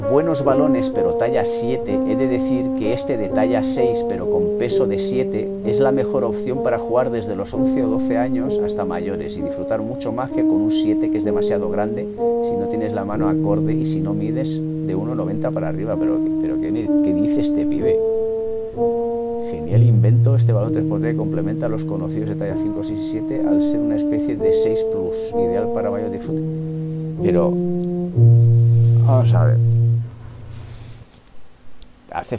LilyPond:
\new Staff \with { instrumentName = "tuba" } { \time 4/4 \tempo 4 = 64 cis'8 c'8 ais4 c'4 cis'8 c'8 | ais8 gis8 g4 gis4 ais4 | c'4 gis4 cis'4 dis'4 | gis4 ais4 dis2~ |
dis4 dis'4 d'4 a4 | ais4 ais,4 dis2 | dis'4 d'4 a4 ais4 | dis4 f4 ais,2 | }